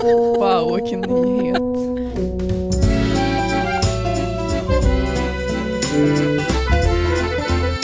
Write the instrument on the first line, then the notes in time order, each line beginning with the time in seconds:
tuba
0.00 A#3
1.07 B3
2.15 F#3
5.88 D3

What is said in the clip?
bara, wow, vilken nyhet.